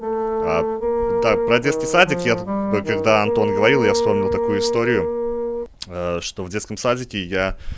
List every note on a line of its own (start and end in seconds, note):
0.00 0.79 A3
0.79 1.60 A#3
1.61 2.02 D#3
2.05 2.45 F3
2.45 2.83 G3
2.83 3.23 D#3
3.23 5.66 A#3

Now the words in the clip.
А да, про детский садик, я тут, когда Антон говорил, я вспомнил такую историю, что в детском садике я